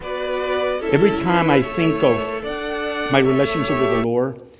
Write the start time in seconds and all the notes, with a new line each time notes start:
0.00 B3 F#4 B4 D5
0.80 C#4 E4 A4 E5
1.24 B4
1.61 A3 A4 C#5
2.42 D4 D5 F#5
3.23 A3 C#5 E5
3.65 G4